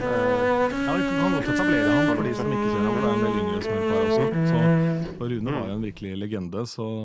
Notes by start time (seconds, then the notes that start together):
0.00 B3
0.70 C#4
1.45 D4
2.16 G#3
3.62 A3
4.31 E3